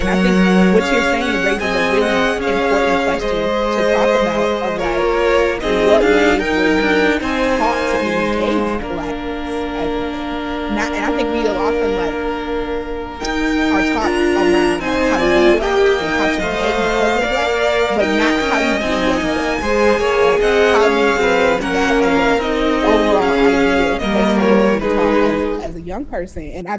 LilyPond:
<<
  \new Staff \with { instrumentName = "violin" } { \time 4/4 \tempo 4 = 75 fis''4 f''8 fis''8 gis''8 fis''8 f''4 | dis''2 cis''4 dis''8 f''8 | g''4 gis''4. f''4.~ | f''1~ |
f''8 g''4 ais''4 gis''4 g''8~ | g''8 f''2 g''4 gis''8~ | gis''4. fis''8 f''4 fis''8 f''8 | dis''4 f''4 dis''8 cis''8 b'4 | }
  \new Staff \with { instrumentName = "violin" } { \time 4/4 cis''2 dis''4 cis''4 | c''2 ais'4 gis'4 | ais'4 c''2 ais'4~ | ais'1~ |
ais'2~ ais'8 c''8 d''8 dis''8~ | dis''4. d''4 dis''4.~ | dis''8 c''8 cis''8 dis''8 cis''8 b'8 ais'4~ | ais'8 gis'4. ais'4 gis'4 | }
  \new Staff \with { instrumentName = "viola" } { \time 4/4 ais'4 gis'2.~ | gis'2 f'4 dis'4~ | dis'2. d'4~ | d'1~ |
d'8 dis'4 f'4 dis'8 f'8 g'8 | dis'8 c''4 ais'2 dis'8~ | dis'8 gis'2~ gis'8 cis'4 | dis'4 cis'4 ais4 dis'4 | }
  \new Staff \with { instrumentName = "cello" } { \time 4/4 fis4 cis'4 c'4 cis'4 | gis2 ais4 c'8 d'8 | dis'8 d'8 c'8 ais8 gis4 ais4~ | ais1~ |
ais8 dis'4 d'4 c'4 ais8~ | ais8 a4 ais4 dis'8 cis'8 c'8 | ais8 gis8 ais8 c'8 cis'8 c'8 ais4 | c'4 cis'4 g4 gis4 | }
>>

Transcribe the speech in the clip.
And I think what you're saying raises a really important question to talk about of like in what ways were you taught to engage blackness as a thing? Not and I think we often like are taught around like how to be black and how to behave because we're black, but not how do we engage blackness, right? How do we engage that as a overall idea based on what we were taught as as a young person and i